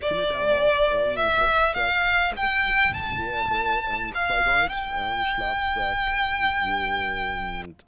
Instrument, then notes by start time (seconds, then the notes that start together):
violin
0.01 D5
1.16 E5
1.74 F5
2.36 G5
2.93 A5
4.14 F5
4.69 G5